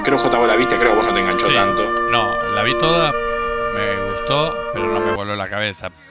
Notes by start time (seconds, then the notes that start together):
0.00 A#3 F4 D5 F5
1.29 D5
2.37 A#4
2.65 F4
3.09 A#4
4.74 A3 F4
4.97 C5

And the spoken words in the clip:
Creo que vos la viste, creo que vos no te enganchó tanto. No, la vi toda, me gustó, pero no me voló la cabeza.